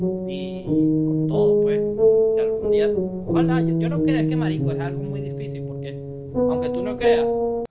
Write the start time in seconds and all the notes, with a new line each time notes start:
0.00 F#3
0.66 D#3
1.32 G#3
1.97 A3
2.62 G#3
2.94 F#3
3.28 E3
3.93 D#3
4.57 C#3
6.34 B3
7.00 A#3